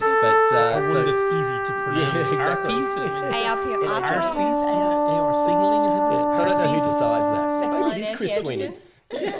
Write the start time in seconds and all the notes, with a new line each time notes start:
0.00 A4
0.74 G4
3.98 F#4
4.16 E4
4.33 D4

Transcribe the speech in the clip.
But uh, or one so- that's easy to pronounce. exactly. RPs? I mean, ARP, RCs, RPs, AR, AR signaling inhibitors. yeah, so I don't know who decides that. Second maybe line it is Chris Sweeney.